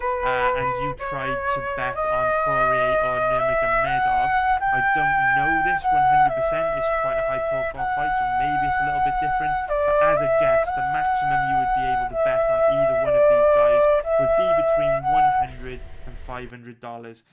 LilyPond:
\new Staff \with { instrumentName = "flute" } { \time 4/4 \tempo 4 = 124 b'2 cis''2 | dis''2. e''4 | fis''4. g''2~ g''8 | fis''4 e''2. |
fis''1 | d''4 e''4 fis''2~ | fis''4 e''2 d''4~ | d''4 e''2 fis''4 | }